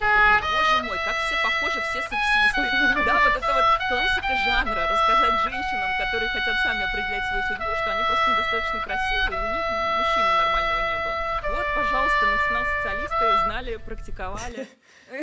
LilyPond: \new Staff \with { instrumentName = "oboe" } { \time 4/4 \tempo 4 = 142 gis'4 dis''4 e''2~ | e''4 gis''4 fis''4 d''4 | e''4 fis''4 g''4 e''4~ | e''4 fis''2.~ |
fis''2 e''2~ | e''4 fis''4 e''2~ | e''2. d''4~ | d''2. e''4 | }